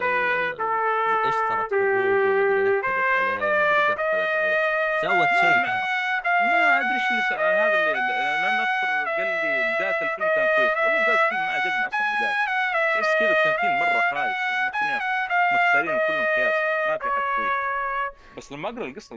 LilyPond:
\new Staff \with { instrumentName = "trumpet" } { \time 4/4 \tempo 4 = 106 b'4 a'2 g'4~ | g'4 c''4 d''4 dis''4~ | dis''4 f''4 fis''4 f''4 | fis''4 dis''4 fis''2 |
e''2 dis''4 e''4 | fis''4 gis''4 fis''8 e''8 dis''4 | f''4 fis''4 gis''8 fis''8 f''4 | dis''2 cis''2 | }